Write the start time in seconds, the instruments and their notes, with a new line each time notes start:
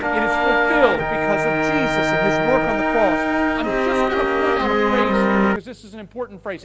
0.00 cello A#3, trombone D4, trumpet A#4, oboe F5
0.98 cello D#3, trombone D#4, oboe G5
2.69 cello D#4
3.63 cello C4, trumpet G4, oboe D#5
4.11 cello A#3, trombone C#4
4.58 cello G#3, trombone C4, trumpet G#4
5.07 cello G3, trumpet A#4